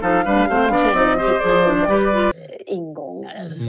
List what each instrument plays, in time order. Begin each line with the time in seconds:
0.00 bassoon F3, clarinet D#4, oboe A4, flute F5
0.24 bassoon G3, clarinet D4, oboe B4
0.48 bassoon A3, clarinet C4, oboe C5
0.68 bassoon B3, clarinet D4, oboe D5
0.92 bassoon C4, clarinet D#4, flute D#5
1.17 clarinet G4, oboe C5
1.39 bassoon F3, clarinet G#4, flute D5
1.65 clarinet D4
1.87 bassoon G3, clarinet G4, oboe B4
2.12 clarinet F4